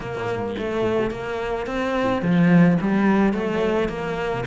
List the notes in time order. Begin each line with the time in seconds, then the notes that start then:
0.00 A#3
0.57 A3
1.10 A#3
1.66 C4
2.21 F3
2.80 G3
3.33 A3
3.88 A#3